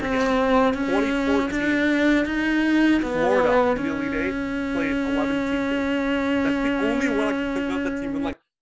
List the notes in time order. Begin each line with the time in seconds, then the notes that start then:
0.00 C4
0.74 C#4
1.51 D4
2.25 D#4
3.02 B3
3.76 C#4